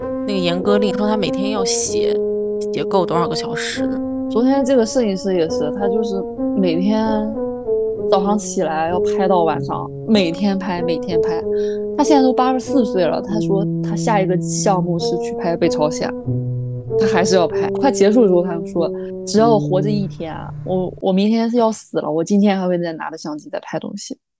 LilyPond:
\new Staff \with { instrumentName = "tuba" } { \time 4/4 \tempo 4 = 96 c'4 b4 c'8 ais8 gis4~ | gis4 ais4 c'4~ c'16 cis'8.~ | cis'8. b8 ais4 c'4 cis'8 b16~ | b16 a8 gis8 fis4 gis4 cis8.~ |
cis16 cis'4 b8 a8 gis4 a8.~ | a16 b4 e2~ e8. | ais4 b4 b,4 a4 | g2 fis4 d4 | }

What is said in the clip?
那个严歌苓说他每天要写写够多少个小时。昨天这个摄影师也是，他就是每天早上起来要拍到晚上，每天拍，每天拍。他现在都八十四岁了，他说他下一个项目是去拍北朝鲜，他还是要拍。快结束的时候，他就说，只要我活着一天，我我明天是要死了，我今天还会再拿着相机再拍东西。